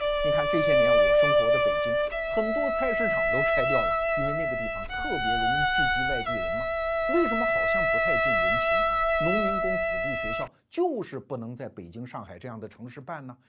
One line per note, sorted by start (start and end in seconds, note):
0.00 2.09 D5
2.11 4.88 E5
4.88 6.25 F#5
6.25 10.44 E5